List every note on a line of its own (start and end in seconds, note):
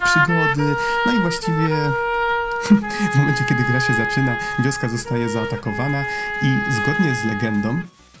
0.00 0.27 F4
0.27 0.55 A4
0.57 1.41 A#4
1.42 1.69 A4
1.69 2.81 A#4
2.81 5.04 G#4
5.04 5.60 A#4
5.64 7.85 G#4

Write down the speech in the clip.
przygody. No i właściwie w momencie, kiedy gra się zaczyna, wioska zostaje zaatakowana i zgodnie z legendą